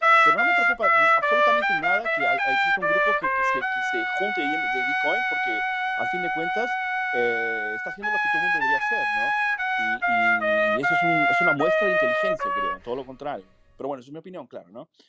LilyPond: \new Staff \with { instrumentName = "trumpet" } { \time 4/4 \tempo 4 = 150 e''4 f''4 e''4 d''4 | g''8 f''8 e''8 f''8 g''4 d''4 | c''4 fis''2.~ | fis''1~ |
fis''1 | gis''4. a''8 gis''2 | fis''4 f''4 dis''4 f''4~ | f''4 dis''2 cis''4 | }